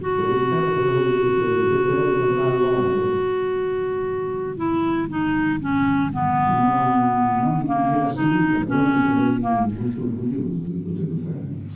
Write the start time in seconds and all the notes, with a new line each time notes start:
0.00 F#4
4.56 E4
5.08 D#4
5.60 C#4
6.12 B3
7.65 A#3
8.13 D#4
8.66 C#4
9.40 A#3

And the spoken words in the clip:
Riabilitata cosa vuol dire? Che le piacerebbe tornare a volare? No, non in maniera assoluta, però ne sarei molto orgoglioso di poterlo fare.